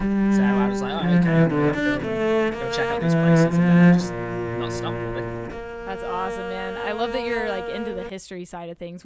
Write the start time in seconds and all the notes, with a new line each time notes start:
0.00 G3
1.02 F3
1.25 E3
1.50 D3
1.73 D4
2.02 A3
2.52 A#3
3.01 E3
3.51 F3
4.00 A#2
5.50 A#3